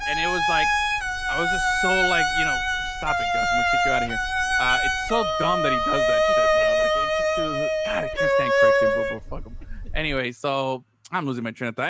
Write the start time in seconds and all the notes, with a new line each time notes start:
0.00 G#5
1.00 F#5
3.06 F5
4.09 F#5
5.09 D#5
8.16 C#5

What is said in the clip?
And it was like, I was just so like, you know, stop it, Gus. I'm gonna kick you out of here. Uh, it's so dumb that he does that shit, bro. Like, it just, God, I can't stand Craig Kimbrel, bro. Fuck him. Anyway, so I'm losing my train of thought.